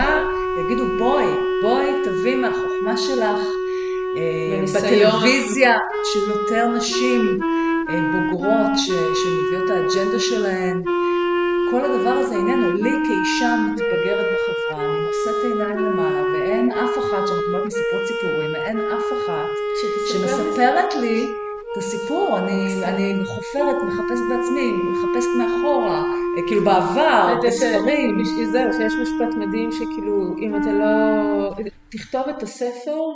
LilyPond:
\new Staff \with { instrumentName = "clarinet" } { \time 4/4 \tempo 4 = 61 fis'1~ | fis'2 gis'4 fis'8 e'8 | dis'8 cis'8 fis'2 f'4 | fis'8 f'8 dis'4 ais'4 gis'4 |
fis'4 gis'4 ais'4 gis'4~ | gis'2 ais'2 | f'1 | dis'2. d'4 | }